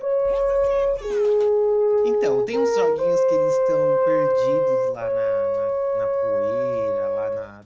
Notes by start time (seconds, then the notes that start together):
0.00 C#5
1.00 G#4
2.49 A#4
2.98 C5
4.99 C#5